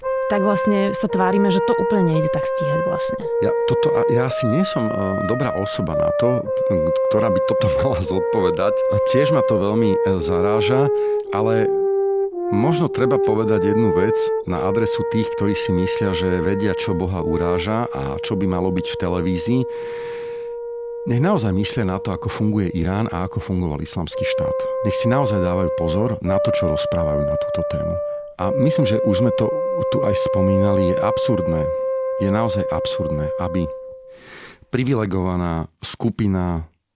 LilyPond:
\new Staff \with { instrumentName = "horn" } { \time 4/4 \tempo 4 = 56 c''4 ais'4 c''4 ais'4 | dis''4. d''8 c''4. ais'8 | c''4 ais'8 gis'4 g'4 f'8 | g'8 a'4 ais'2~ ais'8 |
a'8 ais'2.~ ais'8~ | ais'2~ ais'8 c''4.~ | c''8 d''2 c''4.~ | c''1 | }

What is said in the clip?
tak vlastne sa tvárime, že to úplne nejde tak stíhať vlastne. Ja, toto, ja asi nie som e, dobrá osoba na to, ktorá by toto mala zodpovedať. Tiež ma to veľmi e, zaráža, ale možno treba povedať jednu vec na adresu tých, ktorí si myslia, že vedia, čo Boha uráža a čo by malo byť v televízii. Nech naozaj myslia na to, ako funguje Irán a ako fungoval islamský štát. Nech si naozaj dávajú pozor na to, čo rozprávajú na túto tému. A myslím, že už sme to tu aj spomínali, je absurdné, je naozaj absurdné, aby privilegovaná skupina